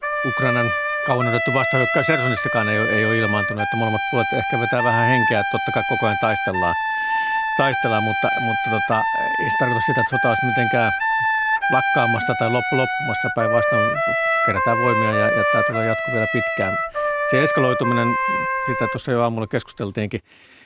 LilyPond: \new Staff \with { instrumentName = "trumpet" } { \time 4/4 \tempo 4 = 101 d''2 e''2 | d''2 g''2 | a''4 g''2 a''4~ | a''4 g''2 a''4~ |
a''4 g''4. a''4 g''8~ | g''8 fis''2 d''4 e''8~ | e''8 c''4 d''4 e''4.~ | e''8 d''4. c''2 | }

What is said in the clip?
Ukrainan kauan odotettu vastahyökkäys Hersonissakaan ei, ei ole ilmaantunut, että molemmat puolet ehkä vetää vähän henkeä, että totta kai koko ajan taistellaan, taistellaan mutta, mutta tota, ei se tarkoita sitä, että sota olisi mitenkään lakkaamassa tai loppu loppumassa päinvastoin kerätään voimia ja, ja tämä tulee jatku vielä pitkään. Se eskaloituminen, sitä tuossa jo aamulla keskusteltiinkin,